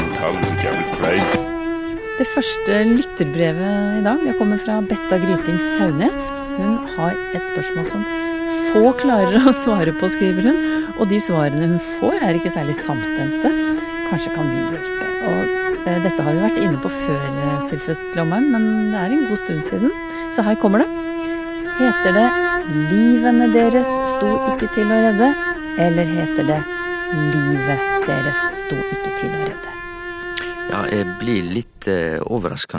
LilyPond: \new Staff \with { instrumentName = "cello" } { \time 4/4 \tempo 4 = 61 g'4 e'4 a'4 fis'4~ | fis'4 e'8 dis'8 cis'4 fis'4 | e'4 b8 cis'8 dis'4 e'4~ | e'4 dis'4 e'4 fis'4 |
e'4 cis'4 fis'2 | e'2 f'4 dis'4 | c'4 f'4 dis'4 f'4 | g'8 f'8 g'4 f'2 | }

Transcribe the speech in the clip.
en kveld hvis ikke jeg blir klein. Det første lytterbrevet i dag det kommer fra Betta Gryting Saunes. Hun har et spørsmål som få klarer å svare på, skriver hun. Og de svarene hun får er ikke særlig samstemte. Kanskje kan vi hjelpe. Og eh, dette har vi vært inne på før, eh, Sylfest Lomheim, men det er en god stund siden. Så her kommer det. Heter det 'Livene deres sto ikke til å redde', eller heter det 'Livet deres sto ikke til å redde. Ja, jeg blir litt eh, overraska